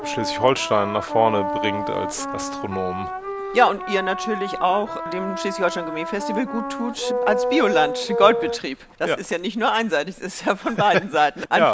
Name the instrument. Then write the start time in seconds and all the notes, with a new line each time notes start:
trombone
0.00 D4
0.55 E4
1.08 D4
2.17 C#4
2.70 F#4
3.22 G4
3.76 F#4
4.85 E4
6.17 D4
6.44 C#4
6.98 B3
8.05 A#3